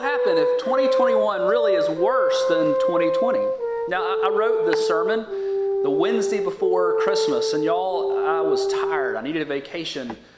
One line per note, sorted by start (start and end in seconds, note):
0.00 0.62 B4
0.62 1.28 C5
1.31 1.95 D5
1.95 3.58 C5
3.58 3.91 A#4
3.95 5.27 A4
5.27 6.58 G4
6.58 7.89 A4
7.89 9.20 G4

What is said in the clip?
happen if 2021 really is worse than 2020? Now, I wrote this sermon the Wednesday before Christmas, and y'all, I was tired. I needed a vacation